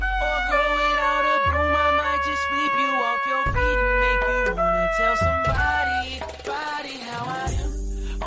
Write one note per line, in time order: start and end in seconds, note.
0.00 0.50 F#5
0.50 1.01 D5
1.01 1.51 C#5
1.52 2.02 D5
2.03 3.54 C#5
3.55 4.55 B4
4.56 5.56 E5
5.56 6.06 F#5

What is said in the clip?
Or girl without a broom, I might just sweep you off your feet and make you wanna tell somebody, body how I do.